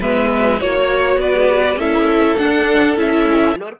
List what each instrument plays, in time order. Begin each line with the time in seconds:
0.00 cello G#3, viola B3, violin B4 E5
0.57 cello A#3, viola F#4, violin C#5
1.16 cello B3, violin B4 D5
1.76 cello C#4, viola E4, violin A4 E5
2.36 viola D4, cello D4, violin F#5
2.96 cello C#4, viola E4, violin E5